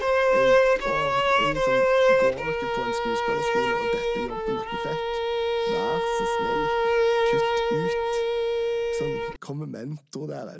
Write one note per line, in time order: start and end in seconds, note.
0.00 0.78 C5
0.80 1.54 C#5
1.54 2.32 C5
2.37 4.29 A#4
4.29 4.65 A4
4.65 9.33 A#4